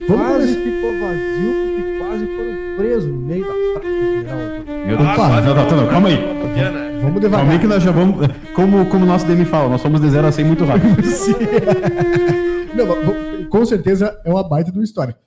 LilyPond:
\new Staff \with { instrumentName = "viola" } { \time 4/4 \tempo 4 = 142 f'1~ | f'1 | g'4 f'4 dis'4 d'4~ | d'1~ |
d'1 | dis'1 | f'8 dis'8 cis'8 dis'8 f'8 g'8 gis'8 fis'8 | f'2 dis'2 | }